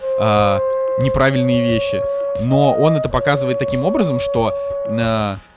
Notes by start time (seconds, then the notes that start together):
0.00 C5
1.26 C#5
2.47 D#5
3.10 C#5